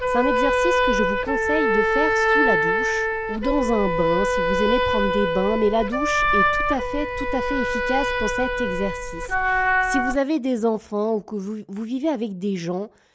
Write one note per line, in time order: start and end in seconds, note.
0.00 1.26 B4
1.26 3.37 A4
3.41 5.91 B4
5.91 6.76 D5
6.77 9.28 B4
9.28 10.13 F#4